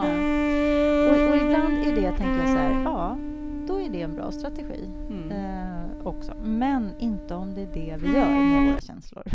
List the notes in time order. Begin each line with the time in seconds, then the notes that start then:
0.00 D4
2.21 C4
2.92 D4
8.04 C#4